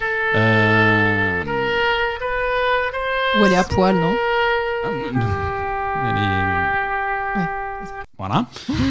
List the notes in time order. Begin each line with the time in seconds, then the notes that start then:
0.00 A4
1.46 A#4
2.20 B4
2.92 C5
3.69 A#4
5.13 G4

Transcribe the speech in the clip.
Euh, Ou elle est à poil, non? Elle est... C'est.